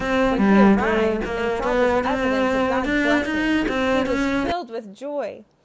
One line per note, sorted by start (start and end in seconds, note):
0.00 0.38 C4
0.38 0.78 G3
0.79 1.20 A3
1.24 1.63 A#3
1.63 2.04 B3
2.04 2.84 C4
2.84 3.25 D4
3.25 3.66 D#4
3.68 4.06 C4
4.06 4.46 C#4